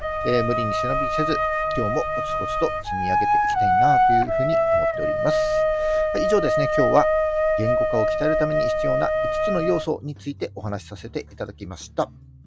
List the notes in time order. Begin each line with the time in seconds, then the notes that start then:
0.00 D#5
2.84 G#5
3.53 F#5
4.26 E5
4.92 D#5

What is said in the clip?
えー、無理に背伸びせず、今日もコツコツと積み上げていきたいなというふうに思っております。はい、以上ですね、今日は 言語化を鍛えるために必要な5つの要素についてお話しさせていただきました。